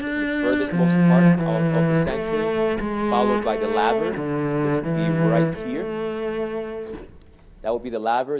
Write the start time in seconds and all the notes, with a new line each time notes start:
0.00 D4
0.71 F3
1.38 E3
2.09 A3
2.80 G#3
3.43 A3
4.16 D3
4.83 E3
5.55 A3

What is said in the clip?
the furthest most part of, of the sanctuary, followed by the laver, which would be right here. That would be the laver.